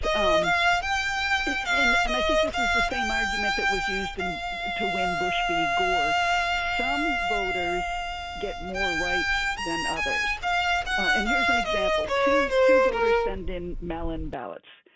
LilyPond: \new Staff \with { instrumentName = "violin" } { \time 4/4 \tempo 4 = 144 dis''4 f''4 g''2 | f''4 dis''4 f''4 g''4~ | g''2 f''2~ | f''1~ |
f''1~ | f''4 g''2 ais''4 | gis''4 f''4 fis''4 f''4 | dis''4 cis''4 c''4 ais'4 | }